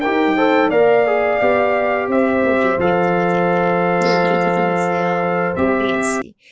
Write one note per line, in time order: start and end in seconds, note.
0.00 0.70 D#4
0.00 0.37 G4
0.00 0.35 A#4
0.00 0.69 G5
0.36 0.71 A4
0.36 0.69 C5
0.69 1.39 A#3
0.69 1.06 A#4
0.69 2.07 D5
0.69 2.08 F5
1.06 1.40 G#4
1.40 2.07 B3
1.40 2.78 G4
2.07 2.76 C4
2.07 6.22 C5
2.07 2.79 E5
2.78 5.54 F3
2.78 5.55 A4
2.78 5.55 F5
5.55 6.22 C4
5.55 6.22 G4
5.55 6.22 E5